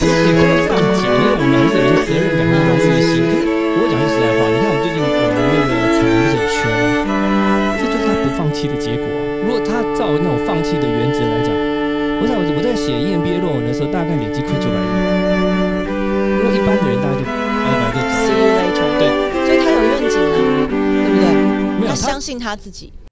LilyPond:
<<
  \new Staff \with { instrumentName = "violin" } { \time 4/4 \tempo 4 = 87 b'8 cis''8 d''4 cis''4 b'4~ | b'4 cis''2~ cis''16 d''8 e''16~ | e''8. g''8 fis''4 e''4.~ e''16~ | e''16 fis''2.~ fis''8.~ |
fis''1~ | fis''4 d''2 b'4~ | b'4 e''4 f''8 e''8 d''4 | c''8 b'8 a'4 g'2 | }
  \new Staff \with { instrumentName = "violin" } { \time 4/4 gis'4 fis'4 e'8 fis'8 gis'4~ | gis'4 a'2~ a'8. gis'16~ | gis'16 a'2 b'4 a'8.~ | a'1~ |
a'1~ | a'2. g'4~ | g'4 b'4 a'4. g'8~ | g'4 fis'4 d'2 | }
  \new Staff \with { instrumentName = "viola" } { \time 4/4 e'4 a8 b8 cis'8 d'8 e'4~ | e'2.~ e'16 d'8.~ | d'16 e'4 d'2 cis'8.~ | cis'16 d'2.~ d'8.~ |
d'1~ | d'1~ | d'4 b4 c'4 d'4 | e'4 d'8 c'8 b2 | }
  \new Staff \with { instrumentName = "cello" } { \time 4/4 e4 fis8 gis8 a4 e4~ | e4 a2~ a16 b8.~ | b16 cis'4 d'4 g4 a8.~ | a16 d2.~ d8.~ |
d1~ | d4 fis2 g4~ | g4 gis4 a4 b4 | c'8 a8 d'8 d8 g2 | }
>>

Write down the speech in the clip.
也也不能这样讲，因为我们还是有一些责任感跟啊荣誉心。是是是可是我讲句实在话，你看我们最近我们那个产能不是很缺吗？嗯，这就是他不放弃的结果啊！如果他照那种放弃的原则来讲，我想我我在写 E EMBA 论文的时候，大概累计亏九百亿吧。嗯如果一般的人，大概就拜拜就走了。，See you later。对，所以他有愿景啊，对不对？没有他他相信他自己。